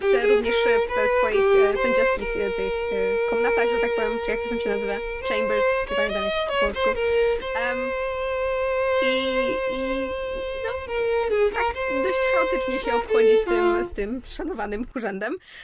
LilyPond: \new Staff \with { instrumentName = "violin" } { \time 4/4 \tempo 4 = 138 g'8 gis'8 ais'4 b'4 g'4 | c''4 ais'2.~ | ais'1 | c''4. cis''8 dis''4 cis''8 c''8 |
ais'4 c''2.~ | c''1~ | c''4 ais'4 gis'8 ais'8 c''4~ | c''4. ais'8 a'4 f'4 | }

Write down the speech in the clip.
chce, również w swoich sędziowskich tych komnatach, że tak powiem, czy jak to tam się nazywa? Chambers, nie pamiętam jak to po polsku. I, I no, tak dość chaotycznie się obchodzi z tym, z tym szanowanym urzędem.